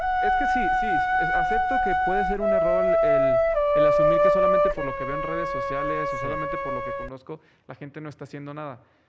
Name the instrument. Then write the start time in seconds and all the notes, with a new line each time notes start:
flute
0.00 F#5
2.39 E5
3.55 D5
4.76 C#5